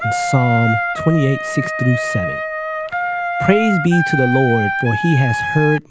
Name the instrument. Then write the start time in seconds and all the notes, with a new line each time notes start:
trumpet
0.00 F5
0.95 D#5
2.91 F5
3.90 G5
4.84 G#5